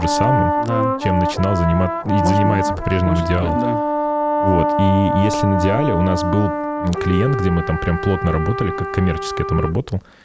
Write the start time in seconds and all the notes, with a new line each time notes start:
0.00 D4
0.67 C4
1.00 D4
1.36 E4
2.07 D4
2.77 E4
3.44 D4
6.94 G4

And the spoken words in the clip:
же самым, Да. чем начинал заниматься и Может занимается по-прежнему быть, да. Вот. И если на Диале у нас был клиент, где мы там прям плотно работали, как коммерчески я там работал,